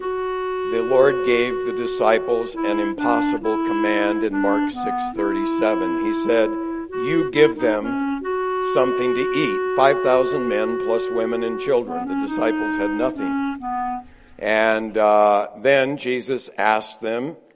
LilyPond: \new Staff \with { instrumentName = "clarinet" } { \time 4/4 \tempo 4 = 137 fis'1~ | fis'4.~ fis'16 e'4 d'4 e'16~ | e'4.~ e'16 d'4 b4 e'16~ | e'2.~ e'8. fis'16~ |
fis'8. e'8 dis'8 cis'4 fis'4~ fis'16~ | fis'1~ | fis'2. b8 cis'8 | dis'2 cis'4 b4 | }